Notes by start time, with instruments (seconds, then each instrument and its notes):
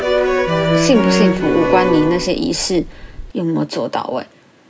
0.00 cello B3, viola F#4, violin B4 D5
0.26 violin C#5
0.47 cello E3, viola G4, violin D5
0.69 viola E4
0.91 cello F#3, viola C#4, violin A#4 C#5
1.17 viola D4
1.24 viola E4
1.39 cello B2, viola D4, violin F#4 B4